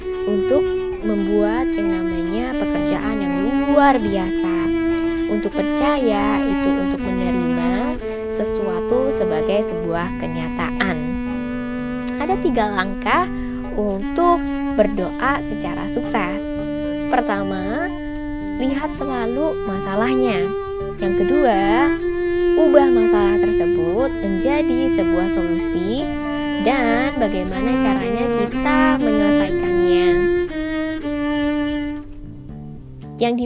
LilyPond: \new Staff \with { instrumentName = "viola" } { \time 4/4 \tempo 4 = 60 fis'4 e'4. d'8 cis'4 | e'4. d'8 cis'4 b4 | a2 b2~ | b2 cis'4 d'4~ |
d'2. g'4~ | g'4 f'8 e'8 f'2 | e'2 d'4. c'8 | ais8 c'8 d'8 f'4 dis'8 d'4 | }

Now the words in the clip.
untuk membuat yang namanya pekerjaan yang luar biasa. Untuk percaya itu untuk menerima sesuatu sebagai sebuah kenyataan. Ada tiga langkah untuk berdoa secara sukses. Pertama, lihat selalu masalahnya. Yang kedua, ubah masalah tersebut menjadi sebuah solusi dan bagaimana caranya kita menyelesaikannya. Yang